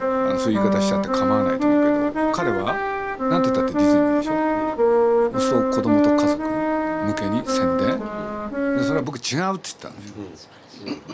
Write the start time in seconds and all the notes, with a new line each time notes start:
0.00 C4
0.53 G3
1.06 C4
1.59 D4
2.14 D#4
2.36 F4
2.66 G4
3.18 C4
3.72 D4
4.24 D#4
4.76 A#3
5.32 C4
5.84 D4
6.37 D#4
7.45 C4
7.98 G#3
8.50 C#4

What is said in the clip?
あのそういう言い方しちゃって構わないと思うけど彼はなんて言ったってディズニーでしょ？そうすると子供と家族向けに宣伝？でそれは僕違うって言ったんですよ。